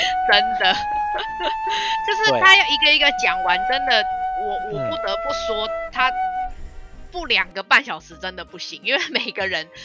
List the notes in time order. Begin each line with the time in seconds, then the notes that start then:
0.00 F#5
0.61 G#5
1.20 A5
2.97 F#5
4.72 E5
5.93 F#5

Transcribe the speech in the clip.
真的，就是他要一个一个讲完，真的，我我不得不说，他不两个半小时真的不行，因为每个人